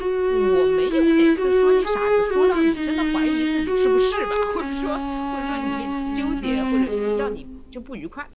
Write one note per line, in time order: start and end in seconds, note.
0.00 0.91 F#4
0.91 1.36 E4
1.37 1.83 F#4
1.84 2.30 G#4
2.30 2.53 F#4
2.54 2.75 E4
2.75 3.66 D#4
3.66 4.12 F#4
4.12 4.58 G#4
4.59 6.42 C#4
6.42 6.87 C4
6.87 7.32 G#3